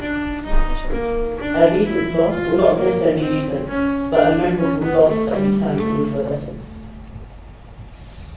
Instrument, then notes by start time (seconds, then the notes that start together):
double bass
0.00 D4
0.43 D#4
0.93 A#3
1.40 D4
1.85 E4
2.30 F4
2.76 A#3
3.21 C4
3.68 C#4
4.12 D4
4.58 C#4
4.83 B3
5.09 A3
5.34 G3
5.78 A3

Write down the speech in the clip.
A recent loss, well not necessarily recent, but a memorable loss that you turned into a lesson.